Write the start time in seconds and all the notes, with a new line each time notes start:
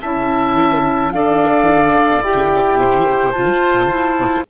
0.00 C#4 E4 E5 A5
1.11 D4 A4 D5 F5
2.21 E4 G4 G5
2.79 C5
3.31 F4 A5
3.89 E4